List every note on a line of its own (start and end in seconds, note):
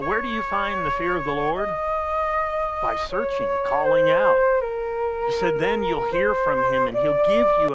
0.00 1.54 C#5
1.55 3.08 D#5
3.09 3.84 C#5
3.84 4.61 C5
4.61 6.12 A#4
6.12 6.89 C5
6.93 7.69 D5